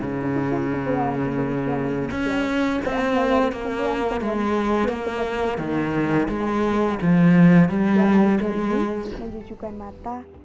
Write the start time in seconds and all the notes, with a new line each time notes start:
0.00 C#3
2.11 C#4
2.85 C4
3.52 A#3
4.21 G#3
4.88 A#3
5.58 D#3
6.28 G#3
7.01 F3
7.69 G3
8.41 G#3